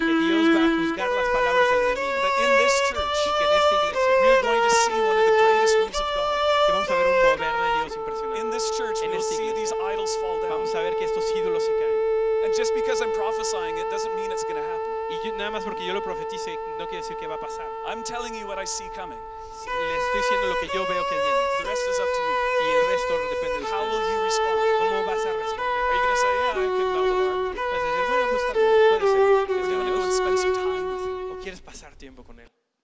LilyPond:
\new Staff \with { instrumentName = "violin" } { \time 4/4 \tempo 4 = 61 e'4 b'4 cis''4 d''4 | c''8 ais'8 a'4 d''4 c''8 ais'8 | a'1~ | a'1~ |
a'1 | b'4 cis''4 b'2 | a'2 b'4 fis'4 | b'4 a'8 g'8 fis'2 | }